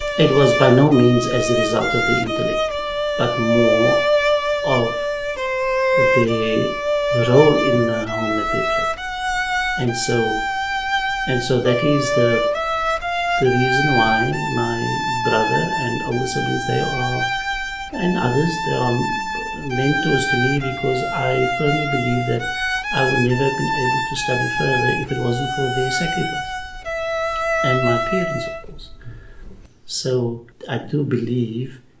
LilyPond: \new Staff \with { instrumentName = "violin" } { \time 4/4 \tempo 4 = 67 d''4 dis''4 f''8 dis''8 d''4~ | d''2 c''4 d''4~ | d''4 e''4 fis''4 g''4~ | g''4 d''4 e''8 f''8 g''4 |
a''2 g''2 | a''2 g''4 f''4~ | f''4 fis''8 gis''8 a''4 gis''4 | fis''2 e''2 | }